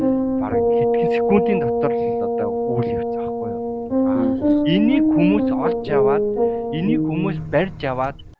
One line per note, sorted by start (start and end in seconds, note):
0.00 0.49 C4
0.50 3.89 A#3
3.89 4.38 C4
4.41 4.90 D4
4.90 5.13 D#4
5.13 5.37 D4
5.37 5.61 C4
5.61 5.86 A#3
5.88 6.36 G#3
6.36 6.83 A#3
6.83 7.32 D#3